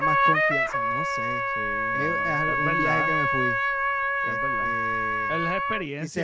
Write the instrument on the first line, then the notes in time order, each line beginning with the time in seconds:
trumpet
0.00 C#5
0.33 D#5
0.50 E5
0.72 C#5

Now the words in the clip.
más confianza, no sé. Sí, es, un viaje que me fui. Es verdad. Este, es la experiencia.